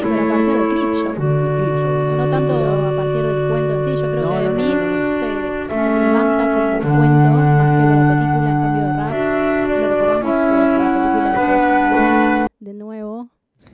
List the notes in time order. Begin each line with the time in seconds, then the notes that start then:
0.00 A3 E4 A4 C#5
1.15 D3 F#4 D5
4.56 D4
5.67 A3 C#4 E5
6.83 D3 D4 F#5
9.08 D4 F#4 E5
9.67 D5
10.21 C#4 E4 E5
10.78 F#5
11.34 B3 D4 B4
11.95 A3